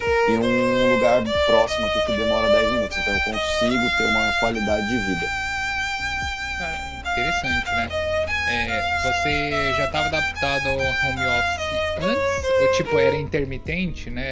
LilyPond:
\new Staff \with { instrumentName = "violin" } { \time 4/4 \tempo 4 = 145 ais'4 c''2 d''4 | dis''4 d''2 g''4 | dis''4 f''2 g''4~ | g''1~ |
g''4 f''4 g''8 f''8 dis''4 | gis''4 f''2 e''4 | f''8 g''8 gis''4 g''4 f''4 | dis''4 cis''4 c''4 ais'4 | }